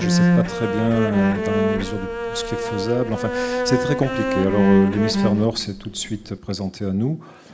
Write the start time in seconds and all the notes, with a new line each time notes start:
0.00 F3
0.46 A#3
0.92 A3
1.12 G3
1.35 A3
1.82 A#3
3.12 B3
4.04 C4
4.47 G3
4.96 A3
5.13 G3